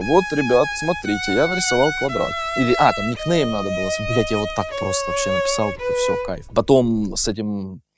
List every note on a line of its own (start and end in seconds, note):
0.00 1.03 G#5
1.03 2.08 F#5
2.08 3.13 E5
3.16 4.71 D#5
4.71 5.76 C#5
5.78 6.31 B4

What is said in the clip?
Вот, ребят, смотрите, я нарисовал квадрат. Или, а, там никнейм надо было. Блять, я вот так просто вообще написал, такой, все, кайф. Потом с этим,